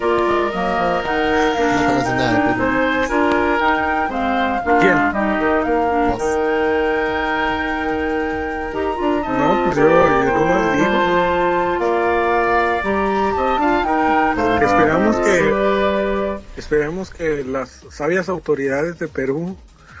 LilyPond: <<
  \new Staff \with { instrumentName = "flute" } { \time 4/4 \tempo 4 = 117 d''4 dis''4 fis''4 f''4 | g''4 gis''2 g''4 | f''2 dis''4 f''4 | g''1~ |
g''4 ais''4 a''4 g''4~ | g''4 a''2 f''4~ | f''4 ais''4 a''4 g''4 | f''4 dis''4 d''2 | }
  \new Staff \with { instrumentName = "oboe" } { \time 4/4 ais'1~ | ais'4 c''4 ais'2 | c''4 f'4 g'4 ais'4~ | ais'1~ |
ais'2 dis''4 d''4 | c''2. d''4~ | d''2 dis''8 f''8 ais'4 | c''8 d''8 g'8 a'8 b'2 | }
  \new Staff \with { instrumentName = "clarinet" } { \time 4/4 f'4 ais4 dis'4 d'4 | dis'2 f'4 dis'4 | c'4 d'4 dis'4. d'8 | dis'1~ |
dis'4 g'8 f'8 dis'8 f'8 g'4 | e'4 f'2.~ | f'4 g'4. f'8 dis'4~ | dis'8 d'8 dis'8 f'8 g'2 | }
  \new Staff \with { instrumentName = "bassoon" } { \time 4/4 ais8 gis8 fis8 f8 dis4 ais4 | dis'8 d'8 c'4 d'4 dis'4 | gis4 ais8 gis8 g8 dis8 ais4 | dis1~ |
dis4 dis'8 d'8 c'4 ais4~ | ais8 a8 g8 f4. ais4~ | ais4 g4 c'8 d'8 dis'4 | a8 b8 c'4 g2 | }
>>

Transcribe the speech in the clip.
No conoces nada de Perú, ¿no? ¿Quién? Vos. No, pues yo, yo nomás digo. Esperamos que esperemos que las sabias autoridades de Perú